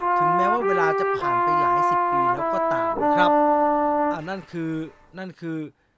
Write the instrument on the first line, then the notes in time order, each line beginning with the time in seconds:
trombone
0.00 F4
0.60 G4
1.20 F4
2.37 E4
2.99 D4